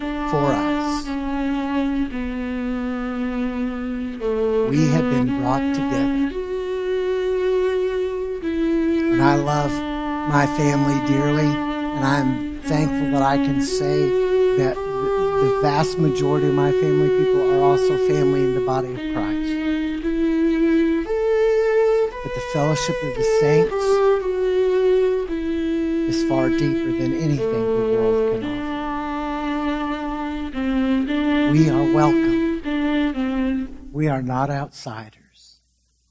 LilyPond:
\new Staff \with { instrumentName = "viola" } { \time 4/4 \tempo 4 = 57 d'4 cis'4 b2 | a8 b8 cis'4 fis'2 | e'4 d'2. | cis'4 fis'4 g'4 fis'4~ |
fis'2 dis'4 e'4 | a'4 b'4 a'8 g'8 fis'4 | e'2 a4 d'4~ | d'4 c'8 d'8 e'4 d'8 c'8 | }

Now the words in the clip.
for us, we have been brought together. And I love my family dearly. And I'm thankful that I can say that the, vast majority of my family people are also family in the body of Christ. But the fellowship of the saints is far deeper than anything the world can offer. We are welcome. We are not outsiders.